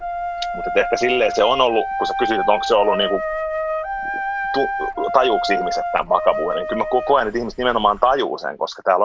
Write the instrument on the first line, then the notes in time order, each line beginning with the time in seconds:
flute
0.00 F5
1.66 G5
2.75 D#5
3.83 G5
4.94 F5
6.07 D#5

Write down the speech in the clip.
mutta että ehkä silleen se on ollut, kun sä kysyt, että onko se ollut niin kuin tajuuksi ihmiset tämän vakavuuden, niin kyllä mä koen, että ihmiset nimenomaan tajuu sen, koska täällä